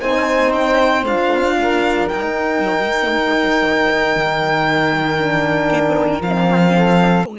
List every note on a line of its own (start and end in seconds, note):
0.00 1.05 C4
0.00 1.04 D#4
0.00 1.55 C5
0.00 0.52 G#5
0.52 1.04 G5
1.05 2.09 D4
1.05 2.09 F4
1.05 2.08 F5
1.61 6.75 A#4
2.08 5.18 D#4
2.08 4.16 D#4
2.08 6.22 G5
4.16 6.20 D#3
5.18 6.21 D4
6.20 7.24 F3
6.20 7.26 C4
6.20 7.25 F5
6.75 7.26 A4